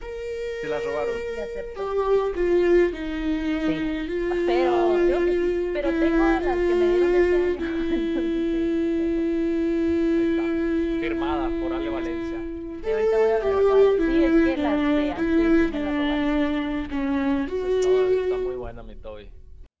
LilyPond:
\new Staff \with { instrumentName = "viola" } { \time 4/4 \tempo 4 = 103 ais'2. g'4 | f'4 dis'2 f'4~ | f'2 e'4 f'4~ | f'4 e'2.~ |
e'1~ | e'2 a'4 g'4 | e'4 d'4 e'4 d'4~ | d'4 cis'4 fis'2 | }